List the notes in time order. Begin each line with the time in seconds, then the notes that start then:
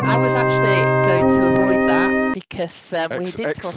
0.00 C3 D#4 G4 C5
1.20 C4 D#5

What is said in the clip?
I was actually going to avoid that because um, we did excellent.